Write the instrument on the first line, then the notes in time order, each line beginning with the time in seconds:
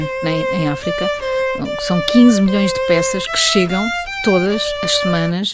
violin
0.00 C5
0.81 D5
1.20 C5
1.65 D5
2.46 C5
3.26 E5
3.69 F5
4.06 G5
4.49 D5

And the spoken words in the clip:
em, em África. São 15 milhões de peças que chegam todas as semanas